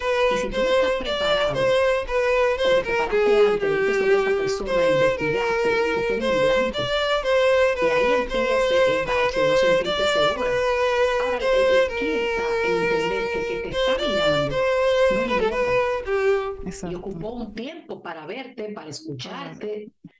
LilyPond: \new Staff \with { instrumentName = "violin" } { \time 4/4 \tempo 4 = 116 b'4 c''4 d''4 c''4 | b'4 c''8 ais'8 gis'4 g'4~ | g'4 c''4 ais'2 | c''4 d''4 c''4 b'4 |
c''4. b'8 c''4 d''4 | b'2 c''4 ais'4~ | ais'2~ ais'8 c''8 d''4 | c''4. b'16 a'16 b'4 g'4 | }